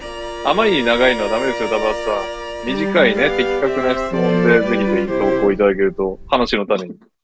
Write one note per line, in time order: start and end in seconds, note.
0.00 2.67 A#3
0.00 2.66 F4
0.00 3.87 D5
0.00 3.14 A#5
2.66 3.14 G3
2.66 4.11 G4
3.14 3.63 B3
3.14 3.63 F5
3.64 4.10 C4
3.64 4.12 E5
3.87 4.60 C5
4.10 4.58 F3
4.10 4.61 A4
4.10 5.06 D5
4.60 5.08 G3
4.60 4.85 G4
4.60 5.07 B4
4.85 5.08 F4
5.06 5.57 C3
5.06 5.57 E4
5.06 5.55 G4
5.06 5.55 C5